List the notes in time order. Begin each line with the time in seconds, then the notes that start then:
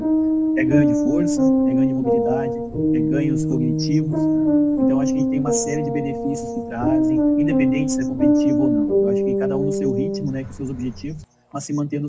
0.00 D#4
0.70 D4
1.36 C4
2.04 A#3
2.74 D#3
4.12 D#4
4.45 D4
4.76 C4
5.44 A#3
6.82 D#4
7.16 D4
7.49 C4
8.19 D4
8.88 G3